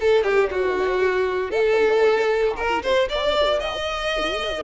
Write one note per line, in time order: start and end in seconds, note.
0.00 0.23 A4
0.23 0.49 G4
0.50 1.50 F#4
1.50 2.54 A4
2.56 2.82 A#4
2.82 3.08 C5
3.09 3.59 D5
3.59 4.61 D#5